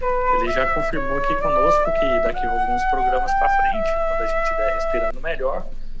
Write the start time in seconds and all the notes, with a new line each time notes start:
0.01 B4
0.46 E5
0.94 C#5
1.40 D5
1.85 E5
2.33 F#5
3.26 G5
3.73 E5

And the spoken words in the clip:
Ele já confirmou aqui conosco que daqui a alguns programas para frente, quando a gente estiver respirando melhor,